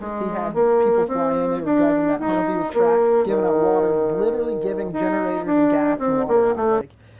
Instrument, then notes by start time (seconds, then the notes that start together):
bassoon
0.00 G#3
0.54 A#3
1.07 C4
1.65 D4
2.19 D#4
2.73 A#3
3.26 D#3
4.92 D#4
5.45 D4
5.98 C4
6.28 A#3
6.56 A3